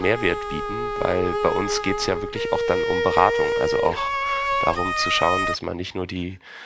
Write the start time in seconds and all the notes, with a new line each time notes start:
0.00 G#4
2.35 A#4
3.95 C#5
4.75 D#5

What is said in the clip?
Mehrwert bieten, weil bei uns geht's ja wirklich auch dann um Beratung, also auch darum zu schauen, dass man nicht nur die